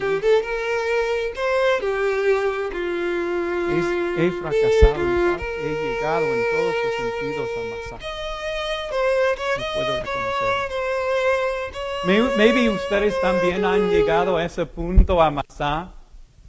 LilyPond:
\new Staff \with { instrumentName = "violin" } { \time 4/4 \tempo 4 = 133 g'8 a'8 ais'2 c''4 | g'2 f'2~ | f'2 a'4 f'4 | ais'1~ |
ais'4.~ ais'16 dis''2 c''16~ | c''8. cis''8 dis''4 cis''4. c''16~ | c''2 cis''2~ | cis''4 c''4 gis'2 | }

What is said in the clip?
gustan. he fracasado y tal, he llegado en todos los sentidos a Masá. Yo puedo reconocerlo. Maybe ustedes también han llegado a ese punto a Masá